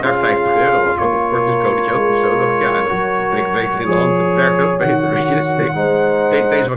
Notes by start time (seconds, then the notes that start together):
0.00 C#4 F4 G#4 F5
0.97 A#3 A#4 C#5
1.92 G#3
2.88 F#3 F#4
3.85 F3 G#4 C#5
4.80 D#3 F#4 F#5
5.74 G#3 D#4 C5